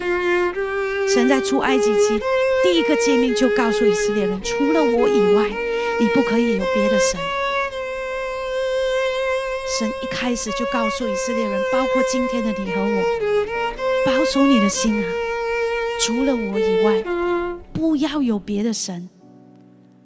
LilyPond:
\new Staff \with { instrumentName = "violin" } { \time 4/4 \tempo 4 = 109 f'4 g'2 gis'4 | c''4 ais'4 gis'2 | ais'4 gis'4 ais'2 | c''4 cis''4 c''2~ |
c''2. cis''4 | c''2. ais'4 | gis'8 ais'8 c''4 cis''8. c''16 ais'4~ | ais'2 a'4 f'4 | }